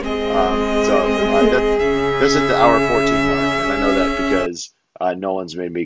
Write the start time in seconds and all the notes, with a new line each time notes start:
0.00 G#3 C4 G#4 D#5
1.78 C#3 C#4 E5
3.59 C#4